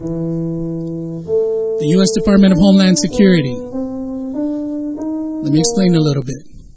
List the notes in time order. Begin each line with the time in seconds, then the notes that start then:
0.00 E3
1.25 A3
2.47 D4
3.11 B3
3.72 C4
4.33 D4
4.97 D#4
5.56 A#3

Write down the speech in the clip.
The U.S. Department of Homeland Security. Let me explain a little bit.